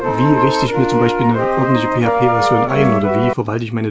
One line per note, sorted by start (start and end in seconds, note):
0.00 0.68 C4
0.00 0.68 D#4
0.00 0.67 A4
0.00 0.67 C5
0.67 1.34 D4
0.67 1.35 F4
0.67 1.33 A#4
1.33 2.01 C4
1.33 1.68 G4
1.33 2.00 C5
1.33 2.01 D#5
1.69 2.02 D#4
2.01 2.36 A#3
2.01 2.67 A#4
2.01 2.67 D5
2.01 2.67 F5
2.37 2.69 G#3
2.67 3.33 G3
2.67 3.01 A#3
2.67 3.01 C#5
2.67 3.33 E5
3.02 3.33 F#4
3.02 3.33 B4